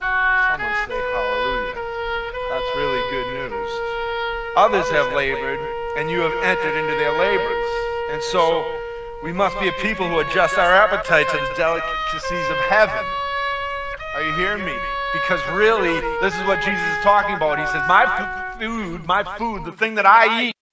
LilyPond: \new Staff \with { instrumentName = "oboe" } { \time 4/4 \tempo 4 = 103 fis'4 gis'8 b'4. ais'4 | b'2 ais'2 | b'4 ais'2.~ | ais'1 |
c''4 cis''2 c''4 | dis''4 c''4 cis''2 | dis''4 cis''2 b'8 ais'8 | gis'2 fis'2 | }